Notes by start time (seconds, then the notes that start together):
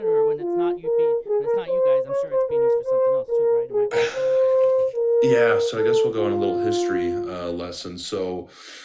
0.00 A4
0.38 F4
0.83 A#4
1.26 G#4
1.43 A#4
1.66 C5
2.06 C#5
2.30 C5
2.49 A#4
2.84 C5
3.28 A#4
3.70 G#4
3.91 A#4
4.13 C5
4.93 A#4
5.76 A4
6.15 F4